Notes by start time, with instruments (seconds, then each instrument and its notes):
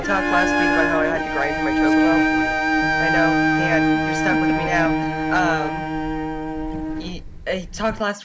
0.00 cello D4 F4, trumpet A#4
0.06 violin G#5
1.14 cello D#4, violin G5
2.81 cello D#3